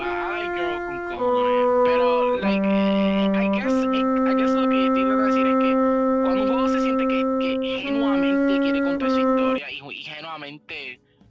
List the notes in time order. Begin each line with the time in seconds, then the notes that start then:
0.00 F4
1.17 B3
2.41 G3
3.61 C4
7.81 C#4
8.99 C4